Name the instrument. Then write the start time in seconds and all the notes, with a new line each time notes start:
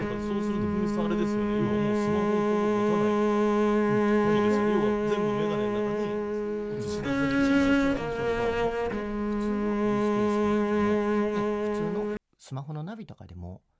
cello
0.00 G#3
7.04 C#4
7.96 A#3
8.91 G#3